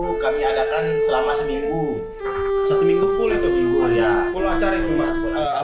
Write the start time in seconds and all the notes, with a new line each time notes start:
0.03 A4
2.20 G4
3.27 F4
4.37 E4